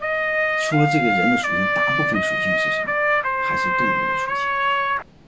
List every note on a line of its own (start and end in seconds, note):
0.00 0.71 D#5
0.71 1.43 F5
1.43 2.13 D5
2.13 2.85 D#5
2.86 3.22 D5
3.23 4.27 C5
4.27 4.98 C#5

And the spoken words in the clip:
除了这个人的属性，大部分属性是什么？还是动物的属性。